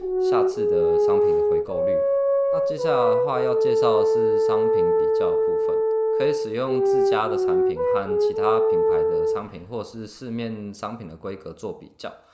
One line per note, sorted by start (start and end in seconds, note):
0.00 0.53 F#4
0.53 1.64 G#4
1.67 2.77 C#5
2.77 3.32 B4
3.32 6.65 A4
6.65 7.21 G4
7.23 7.75 F#4
7.75 8.03 B4
8.06 8.33 G#4
8.33 9.44 A4